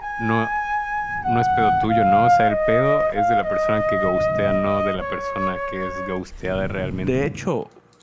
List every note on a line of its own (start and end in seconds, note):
0.00 1.22 G#5
1.22 1.85 F#5
1.88 2.49 F5
2.49 3.11 D#5
3.14 3.42 F5
3.42 4.98 D#5
4.98 6.23 C#5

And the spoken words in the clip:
no, no es pedo tuyo, ¿no? O sea, el pedo es de la persona que ghostea, no de la persona que es ghosteada realmente. De hecho,